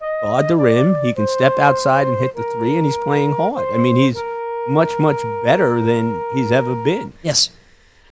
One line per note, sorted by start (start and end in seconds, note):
0.00 0.56 D#5
0.56 1.15 D5
1.15 2.33 C5
2.33 3.52 A#4
3.53 4.13 C5
4.13 7.10 A#4